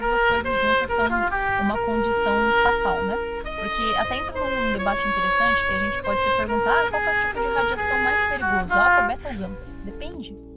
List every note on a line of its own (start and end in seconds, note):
0.00 0.43 A#4
0.44 0.87 C5
0.88 1.09 A#4
1.09 1.30 F4
1.30 1.73 G4
1.73 3.44 A#4
3.44 4.30 D#5
4.34 4.77 C5
4.78 6.03 C#5
6.03 6.46 C5
6.47 6.91 A#4
6.91 7.34 G#4
7.35 7.76 A#4
7.76 8.40 G#4
8.40 8.62 F#4
8.69 9.12 F4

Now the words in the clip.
duas coisas juntas são uma condição fatal, né? Porque até entra num debate interessante que a gente pode se perguntar ah, qual é o tipo de radiação mais perigoso, alfa, beta ou gama? Depende.